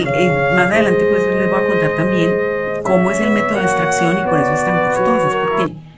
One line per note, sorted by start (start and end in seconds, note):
0.00 0.71 C#3
0.00 3.54 G#4
0.00 0.73 C#5
0.00 0.71 F5
0.71 2.85 G#3
0.71 2.84 C5
0.71 2.83 D#5
2.84 3.20 C#4
2.84 4.60 C#5
2.84 3.55 E5
3.20 3.52 B3
3.52 4.23 A#3
3.52 5.48 F#4
3.52 4.25 F#5
4.24 4.94 B3
4.24 4.95 D5
4.63 5.31 B4
4.95 5.66 F#3
4.95 5.66 C#5
5.31 5.66 A#4
5.49 5.66 E4